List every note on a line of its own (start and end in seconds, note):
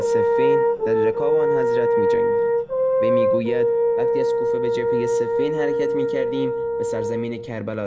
0.00 0.76 A#4
0.78 1.14 A4
1.14 2.66 A#4
2.69 3.44 C5
3.44 7.58 A#4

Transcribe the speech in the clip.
سفین در رکاب آن حضرت می جنگید و می‌گوید وقتی از کوفه به جبهه سفین حرکت می کردیم به سرزمین کربلا